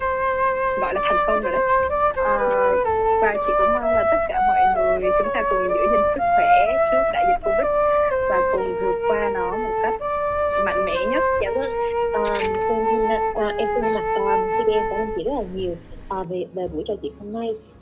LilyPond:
\new Staff \with { instrumentName = "flute" } { \time 4/4 \tempo 4 = 126 c''2 d''4 c''4 | d''8 c''8 b'4 a'4 d''4 | e''4 fis''4 e''8 d''8 cis''4 | d''4 f''4 e''4 f''8 e''8 |
d''4 c''4 ais'2 | a'4 d''2 c''4 | ais'2 a'2 | gis'4 a'2. | }